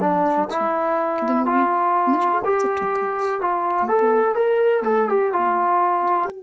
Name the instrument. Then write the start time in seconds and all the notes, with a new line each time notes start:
trombone
0.00 D4
0.49 E4
1.45 F4
2.44 G4
3.40 F4
3.88 A4
4.35 A#4
4.84 A4
5.09 G4
5.32 F4